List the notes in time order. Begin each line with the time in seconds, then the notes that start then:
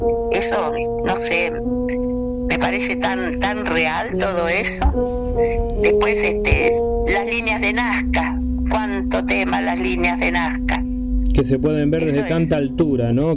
0.00 A#3
1.64 B3
4.10 F#3
4.93 B3
5.34 A#3
5.75 G#3
6.59 A#3
7.41 B3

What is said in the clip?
Eso, no sé, me parece tan, tan real todo eso. Después, este, las líneas de Nazca, cuánto tema las líneas de Nazca que se pueden ver desde tanta altura, ¿no?